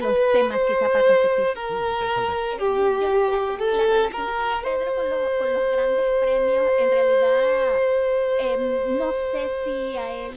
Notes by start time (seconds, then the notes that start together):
0.00 B4
0.51 C5
1.55 A#4
2.58 G4
3.58 A4
4.12 A#4
4.63 C5